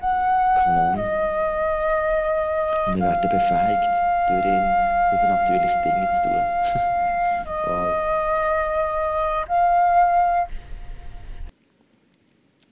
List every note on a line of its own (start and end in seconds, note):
0.00 0.95 F#5
0.95 2.95 D#5
2.99 7.45 F5
7.45 9.45 D#5
9.47 10.47 F5